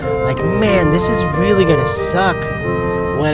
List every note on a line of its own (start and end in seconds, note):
0.00 0.34 A3
0.00 0.65 C4
0.00 0.35 C5
0.00 0.33 F5
0.36 0.64 G3
0.36 0.67 A#4
0.36 0.65 D#5
0.64 1.29 F3
0.64 1.95 F4
0.64 1.31 A4
0.64 0.97 D5
1.01 1.33 D#5
1.32 1.64 A#3
1.32 2.58 A#4
1.32 1.96 D5
1.64 1.94 A3
1.94 2.59 G3
1.94 2.62 G4
1.94 3.23 D#5
2.58 3.23 F3
2.58 3.23 C4
2.58 3.23 A4